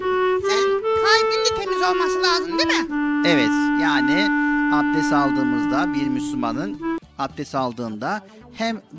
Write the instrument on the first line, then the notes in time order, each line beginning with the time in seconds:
clarinet
0.00 F#4
0.40 G4
0.81 A4
1.63 F#4
2.47 E4
2.87 D4
6.79 E4